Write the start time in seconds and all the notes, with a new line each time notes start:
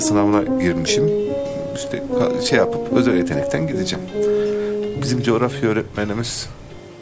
0.00 D#4
0.46 C4
0.86 G#3
1.26 C#4
2.09 B3
2.48 A#3
2.90 C4
3.31 C#4
3.71 F#3
4.12 G#3
4.95 C#3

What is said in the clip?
sınavına girmişim. İşte şey yapıp özel yetenekten gideceğim bizim coğrafya öğretmenimiz